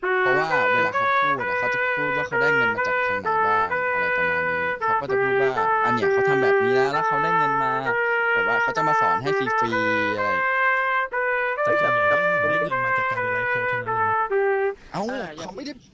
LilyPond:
\new Staff \with { instrumentName = "trumpet" } { \time 4/4 \tempo 4 = 130 fis'4 b'4 cis''4 b'4~ | b'4 ais'4 b'4 a'4 | b'2~ b'8 a'8 g'4 | a'4 g'2 a'4~ |
a'4 ais'2 a'4 | g'8 a'8 b'4 c''2 | b'4 d''2~ d''8 c''8~ | c''8 b'4. a'4 g'4 | }